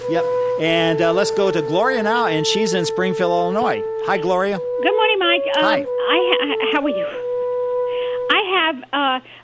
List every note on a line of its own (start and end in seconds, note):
0.00 0.63 B4
0.63 4.50 A4
4.53 5.18 B4
5.21 5.84 C#5
5.84 6.46 B4
6.46 6.79 A4
6.82 7.12 D5
7.12 8.40 B4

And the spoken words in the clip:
Yep. And uh, let's go to Gloria now, and she's in Springfield, Illinois. Hi, Gloria. Good morning, Mike. Um, Hi. I ha- how are you? I have uh,